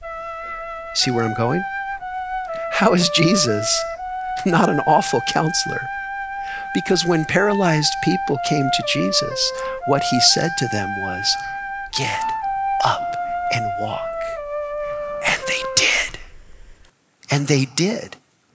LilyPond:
\new Staff \with { instrumentName = "flute" } { \time 4/4 \tempo 4 = 121 e''2 fis''4 g''4 | fis''4 e''4 d''4 e''4 | fis''4 g''2.~ | g''2~ g''8. a''4 g''16~ |
g''8. f''4 d''4 c''4 f''16~ | f''8. g''2.~ g''16 | a''4 g''4 f''2 | e''4 d''2 c''4 | }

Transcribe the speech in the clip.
See where I'm going? How is Jesus not an awful counselor? Because when paralyzed people came to Jesus, what he said to them was, Get up and walk. And they did. And they did.